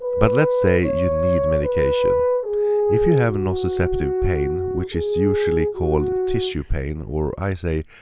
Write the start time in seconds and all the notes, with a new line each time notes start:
0.00 B4
0.82 C#5
1.63 B4
2.43 G#4
3.25 F#4
4.91 G#4
5.73 F#4